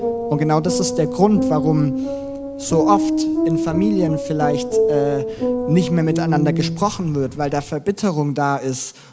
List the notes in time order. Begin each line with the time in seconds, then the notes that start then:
0.00 A#3
0.66 B3
1.35 C4
2.02 C#4
2.70 D#4
3.35 E4
3.72 D#4
4.06 C#4
4.40 B3
4.70 A3
5.40 B3
6.07 E3